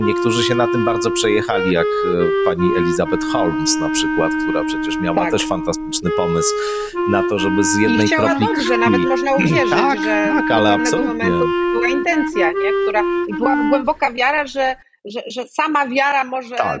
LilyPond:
\new Staff \with { instrumentName = "clarinet" } { \time 4/4 \tempo 4 = 139 f'2.~ f'8 ais'8 | gis'4 g'4 f'4 dis'4~ | dis'1~ | dis'2 gis'2 |
f'4 dis'2 cis'8 dis'8 | f'4. dis'8 f'4 dis'4~ | dis'2 f'2 | dis'8 f'8 g'4 f'8. dis'16 d'4 | }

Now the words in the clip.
Niektórzy się na tym bardzo przejechali, jak y, pani Elizabeth Holmes na przykład, która przecież miała tak. też fantastyczny pomysł na to, żeby z jednej I chciała kropli dobrze, nawet można uwierzyć, tak, że tak, ale do pewnego momentu była intencja, nie? która była głęboka wiara, że, że, że sama wiara może tak.